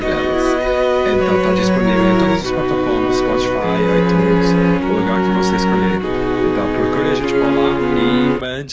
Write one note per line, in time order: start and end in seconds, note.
0.00 1.19 B3
0.00 0.30 D#4
0.00 0.60 F#4
0.00 1.20 D#5
0.32 0.61 E4
0.60 1.81 F#4
0.60 1.80 B4
1.19 2.38 F#3
1.19 2.40 C#5
1.82 2.43 E4
1.82 2.44 A#4
2.38 3.58 B2
2.38 3.62 D#4
2.38 3.61 F#4
2.44 4.80 B4
3.61 4.80 F3
3.61 6.02 C#4
3.61 4.81 G#4
4.80 6.00 F#3
4.80 7.20 F#4
4.80 6.00 A#4
6.01 7.21 B2
6.01 7.20 D#4
6.01 8.41 G#4
7.20 8.40 C#3
7.20 7.79 C#4
7.20 8.40 F4
7.79 8.39 B3